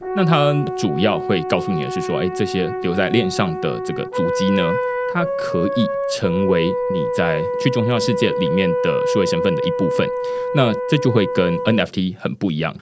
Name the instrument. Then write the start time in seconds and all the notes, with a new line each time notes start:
horn
0.00 F#4
4.11 B4
5.16 C#5
6.22 B4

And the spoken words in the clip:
那它主要会告诉你的是说：“哎，这些留在链上的这个足迹呢？”它可以成为你在去中心化世界里面的数位身份的一部分，那这就会跟 NFT 很不一样。